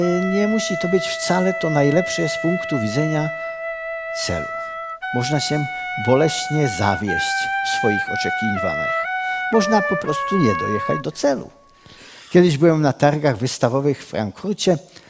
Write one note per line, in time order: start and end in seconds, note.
0.00 5.01 E5
5.01 7.02 F#5
7.06 8.06 G5
8.06 8.55 F#5
8.55 9.04 E5
9.04 9.52 F#5
9.52 10.03 D5
10.05 11.06 C#5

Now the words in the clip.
nie musi to być wcale to najlepsze z punktu widzenia celu. Można się boleśnie zawieść w swoich oczekiwaniach. Można po prostu nie dojechać do celu. Kiedyś byłem na targach wystawowych w Frankfurcie.